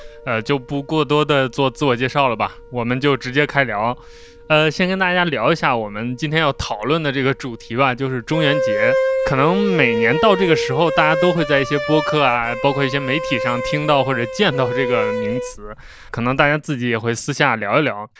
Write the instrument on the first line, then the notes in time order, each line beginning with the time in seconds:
violin
0.00 A#4
8.31 C5
9.33 A#4
10.85 C5
11.37 D5
12.44 C5
14.49 B4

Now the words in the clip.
呃，就不过多的做自我介绍了吧，我们就直接开聊，呃，先跟大家聊一下我们今天要讨论的这个主题吧，就是中元节。可能每年到这个时候，大家都会在一些播客啊，包括一些媒体上听到或者见到这个名词。可能大家自己也会私下聊一聊。